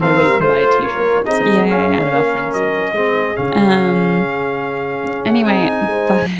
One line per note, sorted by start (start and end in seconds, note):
0.00 0.22 F3
0.00 0.40 C4
0.00 0.21 A4
0.00 0.40 F5
0.21 0.40 G3
0.21 0.40 A#4
0.40 0.82 A3
0.40 1.24 F4
0.40 0.81 C5
0.40 0.82 C5
0.81 1.25 A#3
0.81 1.25 A#4
0.81 1.23 C#5
1.25 1.69 C4
1.25 1.67 D#4
1.25 2.09 G#4
1.25 1.67 D#5
1.69 2.94 C#4
1.69 2.11 C#4
1.69 2.53 F5
2.10 2.53 A#3
2.10 2.93 A#4
2.53 2.92 F#3
2.53 3.36 D#5
2.92 3.34 G#3
2.92 3.35 C4
2.92 5.87 G#4
3.35 5.04 C#3
3.35 5.44 C#4
3.35 5.25 F5
5.04 5.45 C#4
5.26 5.44 F#5
5.44 5.85 C4
5.44 6.26 D#4
5.44 6.26 G#5
5.85 6.26 G#3
5.85 6.26 C5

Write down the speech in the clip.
know where you can buy a T-shirt that says. Yeah, yeah, yeah. One of our friends sells a T-shirt. Um anyway, but